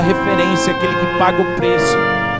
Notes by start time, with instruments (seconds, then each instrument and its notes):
0.00 bassoon C4, clarinet E4, oboe C5, flute G5
0.78 bassoon F3, clarinet F4, flute G#5
1.58 bassoon A#3, clarinet A#4, oboe D5, flute F5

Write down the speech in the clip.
referência, aquele que paga o preço,